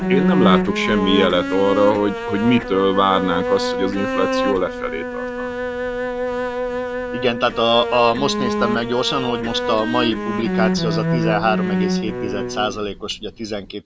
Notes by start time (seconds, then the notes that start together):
0.00 F#3
0.66 G#3
1.30 C#4
1.95 A#3
2.62 B3
3.94 C4
4.56 B3
7.50 A#3
8.16 G#3
8.78 A#3
9.47 B3
9.78 D#4
10.13 G#3
10.44 F#3
10.77 E3
11.42 F#3
12.07 B2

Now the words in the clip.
én nem látok semmi jelet arra, hogy, hogy mitől várnánk azt, hogy az infláció lefelé tartana. Igen, tehát a, a, most néztem meg gyorsan, hogy most a mai publikáció az a 13,7%-os, ugye 12